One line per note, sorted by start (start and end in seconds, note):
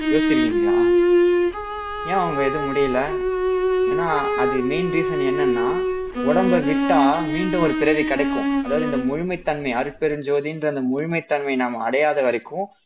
0.00 0.49 D#4
0.49 1.51 F4
1.52 3.05 G#4
3.08 4.07 F#4
4.07 4.58 G#4
4.58 6.10 F#4
6.14 6.61 B3
6.61 7.12 C#4
7.12 8.13 D#4
8.13 8.63 C#4
8.63 9.14 B3